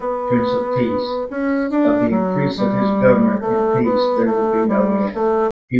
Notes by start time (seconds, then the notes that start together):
0.00 B3
1.30 C#4
1.70 D4
2.10 F#3
2.57 G3
3.40 A3
3.83 B3
4.25 A3
4.67 G3
5.14 A3